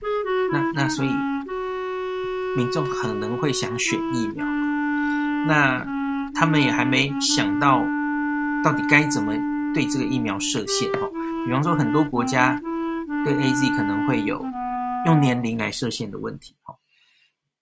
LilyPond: \new Staff \with { instrumentName = "clarinet" } { \time 4/4 \tempo 4 = 124 gis'8 fis'8 e'8 dis'8 cis'4 fis'4~ | fis'1 | e'4 d'2. | cis'4 d'4. cis'8 d'4~ |
d'1~ | d'2 g'4 e'4 | d'4 c'8 d'8 e'4 d'4~ | d'4.~ d'16 c'16 b2 | }